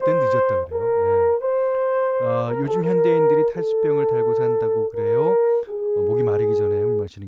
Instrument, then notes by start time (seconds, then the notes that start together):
horn
0.00 C5
0.71 A#4
1.41 C5
2.47 A#4
2.66 A4
2.83 A#4
3.55 A4
4.93 A#4
5.67 G#4